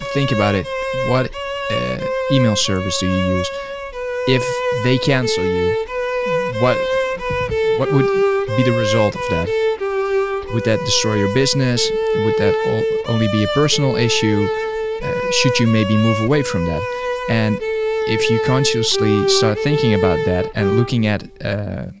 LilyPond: \new Staff \with { instrumentName = "violin" } { \time 4/4 \tempo 4 = 92 cis''4 c''4 cis''4 c''4 | cis''2 b'2 | a'4 b'4 c''4 b'8 a'8 | g'4 c''4 b'8 a'8 g'4 |
b'2 a'2 | d''4 a'2 b'4 | cis''4 b'2 a'4~ | a'4 g'4 a'4. g'8 | }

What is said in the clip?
think about it what uh, email service do you use if they cancel you what what would be the result of that would that destroy your business? Would that only be a personal issue? Uh, should you maybe move away from that? And if you consciously start thinking about that and looking at uh,